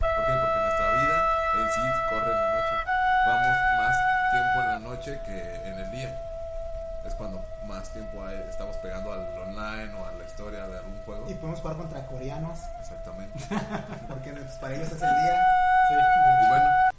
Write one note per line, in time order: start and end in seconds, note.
0.01 2.85 E5
2.85 4.74 F#5
4.74 14.98 E5
15.00 16.90 F#5